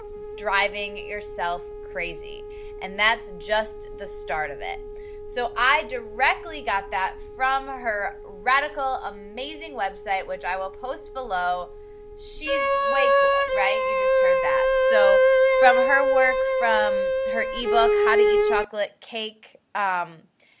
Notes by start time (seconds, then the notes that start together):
0.00 G#4
12.46 C#5
13.48 C5
17.62 G#4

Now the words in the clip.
driving yourself crazy. And that's just the start of it. So I directly got that from her radical, amazing website, which I will post below. She's way cool, right? You just heard that. So from her work, from her ebook, How to Eat Chocolate Cake, um,